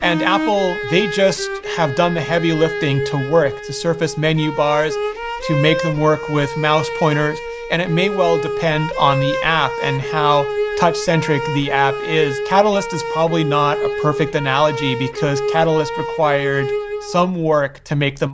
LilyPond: \new Staff \with { instrumentName = "violin" } { \time 4/4 \tempo 4 = 111 dis'4 gis'4. g'8 gis'4~ | gis'1 | ais'4 gis'8 ais'8 c''4 ais'4~ | ais'2~ ais'8 gis'4. |
ais'8 c''4 ais'4 gis'4.~ | gis'8 ais'4 gis'2 ais'8~ | ais'8 gis'2 ais'4. | gis'4 ais'4 gis'2 | }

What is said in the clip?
And Apple, they just have done the heavy lifting to work, to surface menu bars, to make them work with mouse pointers. And it may well depend on the app and how touch centric the app is. Catalyst is probably not a perfect analogy because Catalyst required some work to make them